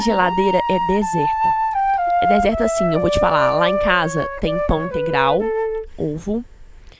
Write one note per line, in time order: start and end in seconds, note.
0.00 0.98 A#5
1.00 1.73 A5
1.73 1.97 G5
1.97 2.47 F5
2.49 2.94 E5
2.94 3.91 D5
3.91 4.40 C#5
4.45 4.67 D5
4.67 4.90 C#5
4.90 5.39 B4
5.39 5.88 A4